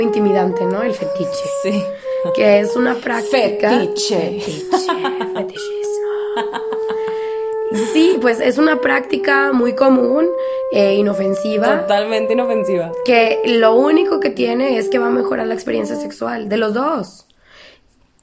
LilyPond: \new Staff \with { instrumentName = "horn" } { \time 4/4 \tempo 4 = 119 gis'4 ais'8 c''8 cis''2 | c''4 ais'4 gis'2~ | gis'4 fis'2 gis'4~ | gis'4 a'2.~ |
a'4 b'4 g'4 c''4~ | c''2 d''2 | c''4. b'8 a'4 g'4~ | g'8 fis'8 g'4. fis'8 d'4 | }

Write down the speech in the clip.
intimidante, ¿no? El fetiche. Sí. Que es una práctica. Fetiche. Fetiche. Fetichismo. Sí, pues es una práctica muy común e inofensiva. Totalmente inofensiva. Que lo único que tiene es que va a mejorar la experiencia sexual de los dos.